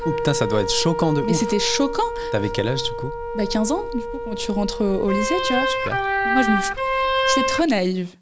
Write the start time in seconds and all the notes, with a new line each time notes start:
0.00 A#4
5.07 C5
5.90 G4
6.76 C5